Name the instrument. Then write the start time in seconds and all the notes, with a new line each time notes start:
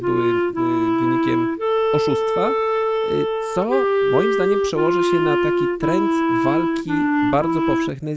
clarinet
0.00 F4
0.53 E4
1.57 A4
3.68 G4
4.74 F4
5.78 E4
6.84 D4
7.37 E4